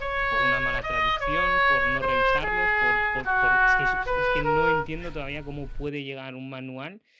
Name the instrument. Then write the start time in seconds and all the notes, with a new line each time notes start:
oboe
0.00 C#5
0.82 D#5
1.20 C#5
2.00 C5
2.42 G#4
3.25 F#4
4.06 B4
4.44 A#4